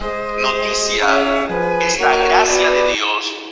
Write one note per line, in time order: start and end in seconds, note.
0.00 0.97 G#3
0.00 1.97 G#4
0.00 0.99 C5
0.00 0.99 D#5
0.99 1.49 C#4
0.99 1.48 C#5
0.99 1.46 E5
1.46 1.98 F3
1.46 1.96 B4
1.46 1.96 G#5
1.96 2.47 A#3
1.96 2.95 F#4
1.96 2.46 C#5
1.96 2.47 F#5
2.47 2.95 B3
2.47 2.95 B4
2.47 2.95 D5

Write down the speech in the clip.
noticia, esta gracia de Dios,